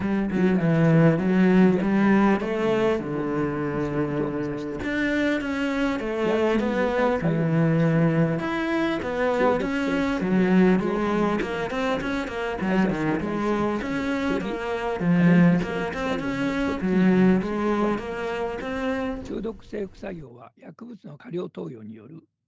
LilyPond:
\new Staff \with { instrumentName = "cello" } { \time 4/4 \tempo 4 = 100 g8 fis8 e4 fis4 g4 | a4 d2. | d'4 cis'4 a4 b4 | e2 e'4 b4 |
cis'4 fis4 gis4 ais8 c'8 | cis'8 ais8 fis8 dis8 gis4 cis'4 | ais4 f4 ais8 c'8 cis'4 | fis4 gis4 ais4 c'4 | }